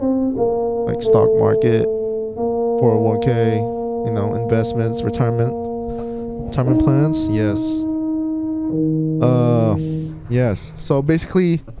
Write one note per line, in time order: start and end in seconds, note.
0.00 0.34 C4
0.36 1.02 A#3
1.02 2.36 A3
2.36 6.62 A#3
6.66 8.69 D#4
8.69 10.06 D#3